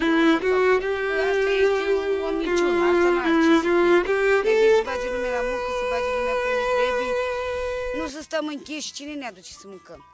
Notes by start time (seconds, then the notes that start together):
0.00 E4
0.41 F#4
0.81 G4
2.45 F4
3.24 E4
3.63 F4
4.06 G4
4.44 A4
4.84 B4